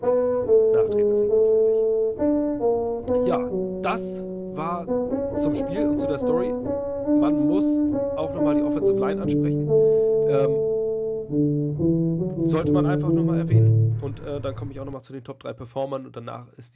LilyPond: \new Staff \with { instrumentName = "tuba" } { \time 4/4 \tempo 4 = 138 b4 a4 gis4 a4~ | a4 d'4 ais4 b4 | fis2.~ fis16 b8 cis'16~ | cis'16 d'8 cis'8 d'8 cis'8 b4 cis'8.~ |
cis'16 d'2 cis'4 d'8.~ | d'16 g4 d4 a4.~ a16~ | a2 d4 e4 | fis8 e8 d4 e4 a,4 | }